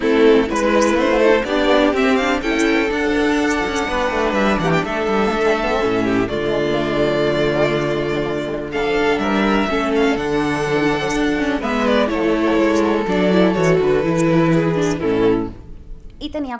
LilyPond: <<
  \new Staff \with { instrumentName = "violin" } { \time 4/4 \tempo 4 = 124 a'4 b'4 c''4 d''4 | e''8 f''8 g''4 fis''2~ | fis''4 e''8 fis''16 g''16 e''2~ | e''4 d''2.~ |
d''2 f''4 e''4~ | e''8 f''8 fis''2. | e''8 d''8 cis''2 d''4 | cis''8 b'2~ b'8 a'4 | }
  \new Staff \with { instrumentName = "violin" } { \time 4/4 e'4 b'4. a'8 g'4~ | g'4 a'2. | b'4. g'8 a'2~ | a'8 g'8 f'2.~ |
f'2 a'4 ais'4 | a'1 | b'4 a'2.~ | a'2 gis'4 e'4 | }
  \new Staff \with { instrumentName = "viola" } { \time 4/4 c'4 e'2 d'4 | c'8 d'8 e'4 d'2~ | d'1 | cis'4 a2.~ |
a2 d'2 | cis'4 d'2~ d'8 cis'8 | b4 e'2 d'8 e'8 | fis'4 e'4. d'8 cis'4 | }
  \new Staff \with { instrumentName = "cello" } { \time 4/4 a4 gis4 a4 b4 | c'4 cis'4 d'4. cis'8 | b8 a8 g8 e8 a8 g8 a4 | a,4 d2.~ |
d2. g4 | a4 d2 d'4 | gis4 a4 gis4 fis4 | e8 d8 e2 a,4 | }
>>